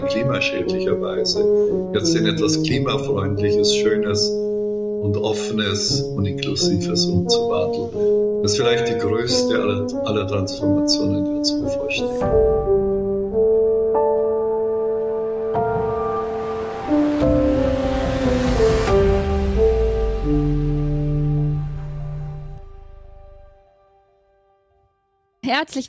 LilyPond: \new Staff \with { instrumentName = "tuba" } { \time 4/4 \tempo 4 = 89 cis'4 fis4 gis8 fis8 e8 dis8 | cis4 gis2.~ | gis8. cis4 f4 ais4 gis16~ | gis8. ais4 b4 cis'4 d'16~ |
d'4~ d'16 cis'8 b8 a8 g4 a16~ | a1~ | a4 d'4 cis'4 b8 a8 | g4 a4 d2 | }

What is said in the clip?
in klimaschädlicher Weise, jetzt in etwas klimafreundliches, schönes und offenes und inklusives umzuwandeln. Das ist vielleicht die größte aller, aller Transformationen, die uns bevorstehen. Herzlich